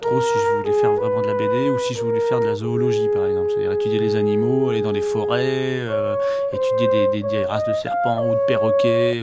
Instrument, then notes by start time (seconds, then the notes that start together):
horn
0.01 A#4
0.64 G#4
0.97 B4
1.95 A#4
2.61 G#4
5.86 C#5
6.52 C5
7.20 C#5
7.49 D#5
7.84 F5
8.17 C#5